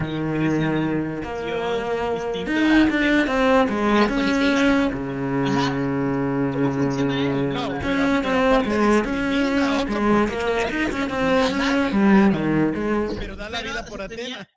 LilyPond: \new Staff \with { instrumentName = "cello" } { \time 4/4 \tempo 4 = 146 dis2. ais4~ | ais2 dis'4 d'4 | c'4 gis4 cis'2 | cis1~ |
cis2. cis'4 | c'4 gis4 cis'2 | gis4 ais4 dis'8 cis'8 c'4 | cis'4 g4 dis4 gis4 | }